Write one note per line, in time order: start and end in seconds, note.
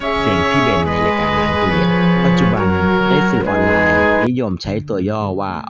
0.00 0.82 C#4
0.00 2.58 G#4
0.00 0.85 C#5
0.00 0.85 E5
0.84 1.70 G#3
0.84 2.57 B4
0.84 1.69 D#5
1.69 2.55 F3
1.69 3.41 C#5
2.55 3.40 F#3
2.55 3.44 F#4
2.55 3.44 A#4
3.43 4.27 G#3
3.43 4.27 D#4
3.43 4.27 G#4
3.43 4.27 B4